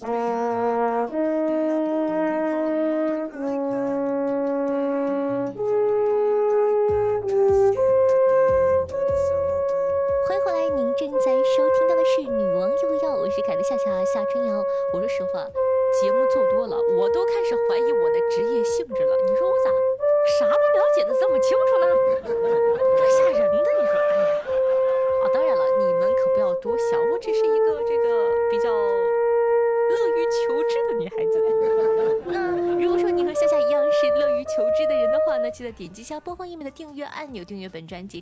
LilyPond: \new Staff \with { instrumentName = "horn" } { \time 4/4 \tempo 4 = 54 ais4 dis'2 cis'4~ | cis'4 gis'4. g'8 c''4 | cis''2 c''4 cis''4~ | cis''2 c''4 ais'4~ |
ais'4 c''4 d''4 c''4 | ais'8 c''8 d''4 c''2 | ais'8 a'8 ais'2. | a'4 f'4 d''4 dis''4 | }